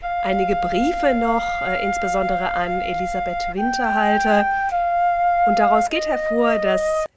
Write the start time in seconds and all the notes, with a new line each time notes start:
0.02 F5
3.56 G5
4.71 F5
5.89 D#5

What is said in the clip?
einige Briefe noch, äh, insbesondere an Elisabeth Winterhalter. Und daraus geht hervor, dass